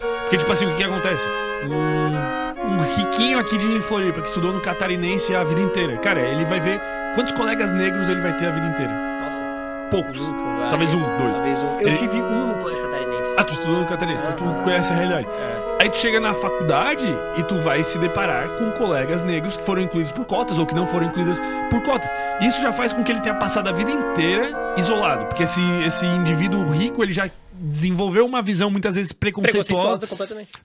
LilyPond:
<<
  \new Staff \with { instrumentName = "flute" } { \time 4/4 \tempo 4 = 71 fis''4 gis''4 fis''4 f''4 | dis''2 cis''4 dis''4 | e''1 | gis''4 fis''4 e''4 dis''4 |
gis''4 fis''4 e''4 dis''4 | e''1 | fis''4 gis''4 f''4 dis''4 | cis''4 c''2 ais'4 | }
  \new Staff \with { instrumentName = "oboe" } { \time 4/4 cis''4 c''4 cis''8 dis''8 cis''4~ | cis''4 c''4 ais'4 gis'4~ | gis'1 | cis''2 ais'4 b'4~ |
b'4 ais'4 b'2~ | b'1~ | b'8 a'8 gis'2~ gis'8 fis'8 | f'4 fis'4 f'2 | }
  \new Staff \with { instrumentName = "clarinet" } { \time 4/4 ais'4 gis'4 fis'8 dis'8 f'8 fis'8 | gis'2~ gis'8 fis'8 e'8 dis'8 | cis'1 | e'4 cis'4 fis'2 |
e'8 dis'8 cis'4 gis'4 fis'4 | gis'1 | dis'2 cis'4 c'4 | cis'4 ais4. a8 cis'4 | }
  \new Staff \with { instrumentName = "bassoon" } { \time 4/4 ais4 gis4 ais8 c'8 cis'4 | gis2 ais4 c'4 | cis'2. cis4 | cis'4 ais4 fis4 b4 |
e4 fis4 gis8 ais8 b4 | e1 | b4 c'4 cis'4 gis4 | ais4 dis4 f4 ais,4 | }
>>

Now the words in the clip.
Porque, tipo assim, o que, que acontece? Um, um riquinho aqui de Floripa, que estudou no Catarinense a vida inteira. Cara, ele vai ver quantos colegas negros ele vai ter a vida inteira. Nossa, Poucos. nunca. vai. Talvez Eu- um, dois. Talvez um. Eu Ele- tive um no colégio catarinense. Ah, tu estudou no Catarinense, então tu conhece a realidade. É. Aí tu chega na faculdade e tu vai se deparar com colegas negros que foram incluídos por cotas ou que não foram incluídos por cotas. Isso já faz com que ele tenha passado a vida inteira isolado, porque esse, esse indivíduo rico, ele já desenvolveu uma visão muitas vezes preconceituosa Preconceituosa completamente.